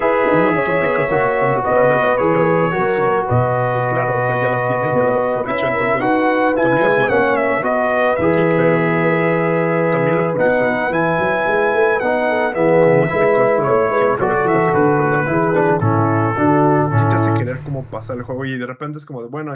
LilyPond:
<<
  \new Staff \with { instrumentName = "trumpet" } { \time 4/4 \tempo 4 = 110 e''2. dis''4 | cis''2 dis''2~ | dis''2 e''4 fis''4 | gis''4 fis''8 e''8 dis''4 e''4~ |
e''2. fis''4 | gis''2 fis''4 e''4~ | e''4 cis''4 d''8 e''8 b'4~ | b'4 a'2. | }
  \new Staff \with { instrumentName = "horn" } { \time 4/4 b'4 cis''2 b'4~ | b'4 ais'4 b'2~ | b'2~ b'8 ais'8 b'4~ | b'4 cis''4 b'2~ |
b'1~ | b'2~ b'8 a'8 gis'4 | b'4 cis''8 b'8 a'2 | gis'4 e'4 fis'4 e'4 | }
  \new Staff \with { instrumentName = "trombone" } { \time 4/4 gis'2 fis'2 | gis'4 fis'2.~ | fis'2 e'4 fis'4 | e'4 cis'4 fis'4 gis'4~ |
gis'2. dis'4 | e'2 dis'4 b4 | e'2 fis'2 | e'8 d'8 cis'4 d'4 cis'4 | }
  \new Staff \with { instrumentName = "tuba" } { \time 4/4 e'8 dis'8 cis'8 b8 ais4 b4 | e4 fis4 b,2~ | b,4 b4 cis'4 dis'4 | e'8 gis8 ais4 b4 e4~ |
e2. b4 | e8 fis8 gis8 a8 b4 e4 | gis4 a8 gis8 fis8 e8 d4 | e4 a,4 d4 a,4 | }
>>